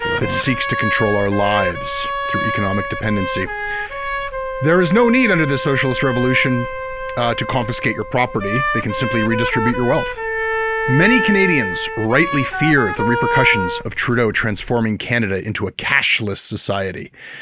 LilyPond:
\new Staff \with { instrumentName = "oboe" } { \time 4/4 \tempo 4 = 139 ais'8 c''8 cis''2 c''4 | cis''2. c''4 | gis'4 cis''4 c''2~ | c''1~ |
c''2.~ c''8 d''8~ | d''8 c''4 b'8 a'8 b'4 a'8~ | a'1 | cis''4 fis'8 gis'8 ais'2 | }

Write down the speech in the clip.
god. that seeks to control our lives through economic dependency. There is no need under this socialist revolution uh, to confiscate your property, they can simply redistribute your wealth. Many Canadians rightly fear the repercussions of Trudeau transforming Canada into a cashless society.